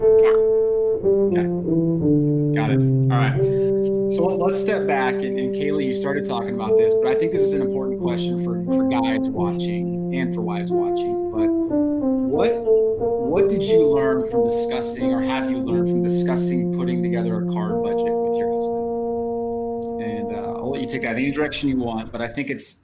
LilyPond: \new Staff \with { instrumentName = "tuba" } { \time 4/4 \tempo 4 = 90 a4. g8 f8 e8 d4 | c4 g2.~ | g2 a4 g4 | f4 c'4 f2 |
f'4 e'8 d'8 c'8 ais8 a8 ais8 | g8 a4 ais4 c'4 f8~ | f2~ f8 ais4.~ | ais1 | }